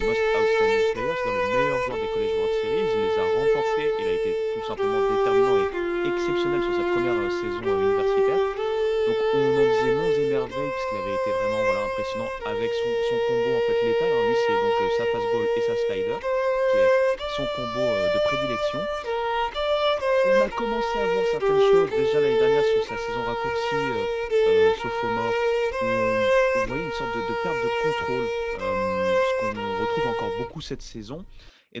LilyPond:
\new Staff \with { instrumentName = "violin" } { \time 4/4 \tempo 4 = 63 a'4 b'4 a'2~ | a'4 g'4 f'2 | g'4 a'2 c''4~ | c''4 ais'2.~ |
ais'4 c''4 d''2 | ais'8 d''8 c''8 ais'4 g'8 a'4 | ais'4. a'8 ais'4 c''4 | ais'2 c''4 ais'4 | }